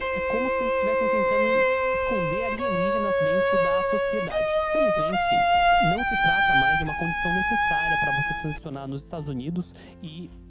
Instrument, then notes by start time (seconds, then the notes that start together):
violin
0.00 C5
2.58 C#5
4.31 D#5
5.12 F5
5.97 G5
6.86 G#5